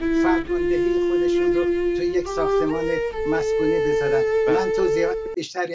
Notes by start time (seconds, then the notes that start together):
0.00 E4
0.46 F4
2.25 G4
2.69 A#4
3.13 A4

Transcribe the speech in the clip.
فرماندهی خودشون رو تو یک ساختمان مسکونی بذارن بله. من توضیحات بیشتری